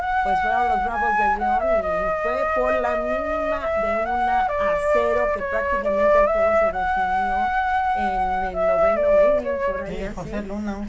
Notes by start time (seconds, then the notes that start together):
0.00 F#5
0.92 G#5
1.38 F#5
1.59 E5
1.82 D#5
3.60 E5
4.05 F#5
4.48 D5
5.38 C#5
5.84 D5
6.26 E5
6.72 F#5
8.53 E5
8.96 D5
9.43 C#5